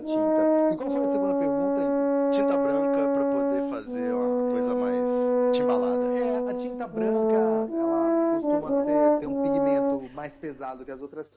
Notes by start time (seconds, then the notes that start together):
0.00 D#4
0.77 C#4
3.85 B3
6.92 A3
7.67 E4
8.42 D4
8.66 C#4
8.83 D4
9.24 C#4